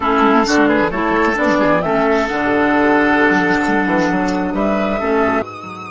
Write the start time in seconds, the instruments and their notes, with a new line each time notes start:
0.00 bassoon A3, clarinet C#4, oboe E4, flute A4
0.45 bassoon D3, clarinet D4, oboe F#4
0.66 oboe G#4, flute B4
0.90 bassoon A3, clarinet E4, oboe A4, flute C#5
1.34 bassoon B3, clarinet D4, flute D5
1.59 oboe G#4
1.82 bassoon A3, clarinet C#4, oboe A4, flute E5
2.28 bassoon D3, clarinet D4, flute F#5
3.86 bassoon E3
4.10 bassoon F#3
4.54 bassoon G3, oboe B4, flute E5
4.99 bassoon A3, clarinet C#4, oboe A4